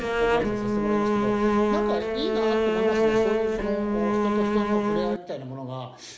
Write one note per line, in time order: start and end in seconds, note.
0.00 0.39 A#3
0.43 2.01 G#3
2.01 3.59 A3
3.60 5.16 G#3